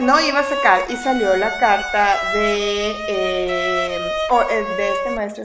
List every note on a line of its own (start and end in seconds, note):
0.00 0.87 C#5
0.88 2.11 F#5
2.11 2.55 E5
2.59 3.46 D#5
3.47 3.88 E5
3.88 4.31 D#5
4.32 5.19 C#5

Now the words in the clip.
no iba a sacar, y salió la carta de, em, eh, de este maestro